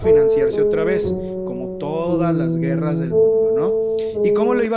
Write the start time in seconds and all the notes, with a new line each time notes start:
0.03 A3
0.51 G#3
1.03 F#3
2.07 E3
3.10 A3
4.13 G#3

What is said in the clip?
financiarse otra vez, como todas las guerras del mundo, ¿no? ¿Y cómo lo iba